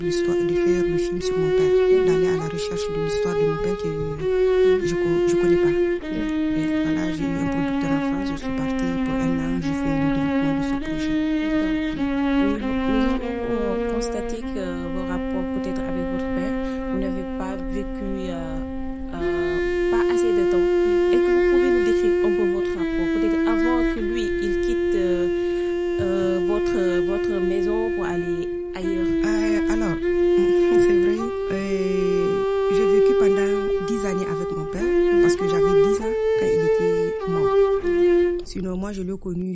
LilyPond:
\new Staff \with { instrumentName = "viola" } { \time 4/4 \tempo 4 = 50 f'4 fis'4 gis'4. fis'8 | f'4 dis'4 cis'4 c'4 | cis'4 dis'4 cis'8 c'8 ais4 | c'1 |
f'2. e'4 | f'1 | e'4 f'4 g'2~ | g'4 f'8 g'8 a'4 g'8 f'8 | }